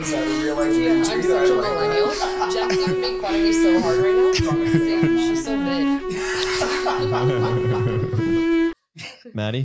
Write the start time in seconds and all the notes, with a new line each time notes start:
0.01 D#4
0.57 E4
1.10 F#4
1.62 G#4
2.16 F#4
3.28 E4
3.82 F#4
4.37 E4
5.44 C#4
6.00 F#4
8.17 E4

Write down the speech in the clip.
is that? A real life yeah, I'm such I a like millennial. that. Gen Z would make fun of me so hard right now. Say, she's so mid. Maddie.